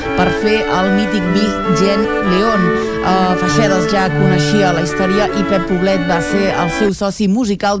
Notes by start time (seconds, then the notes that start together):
0.00 C#4 E4 A4 G5
0.40 D4 F#5
0.81 B3 B4
1.24 G3 E5
1.63 A3 C#4 A4
2.01 B3 D4 D5
2.24 E4 G#4
2.42 A3 F#4 A4
2.84 E4 C#5
3.06 G3
3.26 F#3 D4 D5
3.48 D3
3.65 A3 E5
3.86 C#4
4.07 D3 D4 F#5
4.87 D4 F#4 D5
5.25 C#4 E5
5.32 E4
5.68 D4 F#5
5.89 C#4
6.07 B3 B4
6.29 A3
6.49 B3 G5
6.67 C#4 E4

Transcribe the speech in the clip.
per fer el mític Big Gen León. Uh, Feixedes ja coneixia la història i Pep Poblet va ser el seu soci musical